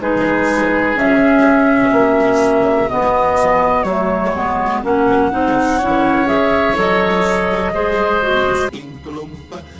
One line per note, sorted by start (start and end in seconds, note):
0.00 0.94 G#3
0.00 0.97 D#4
0.00 1.92 G#4
0.00 0.97 B4
0.94 1.91 C#4
0.94 2.89 C#4
0.94 2.89 E5
1.92 2.89 A#3
1.92 5.77 F#4
2.89 3.86 B3
2.89 3.84 B3
2.89 3.83 D#5
3.83 4.32 F#3
3.83 4.35 A3
3.83 4.80 C#5
4.35 4.83 G#3
4.35 4.83 B3
4.83 5.32 A#3
4.83 5.31 C#4
4.83 6.27 F#5
5.31 5.81 C4
5.31 5.79 D#4
5.77 6.77 C#4
5.77 6.25 E4
5.77 7.70 C#5
6.25 6.74 G#4
6.25 6.75 E5
6.75 7.73 F#3
6.75 7.72 A4
6.75 8.69 D#5
7.73 8.69 G#3
7.73 8.21 G#4
7.73 8.69 C5
8.21 8.69 F#4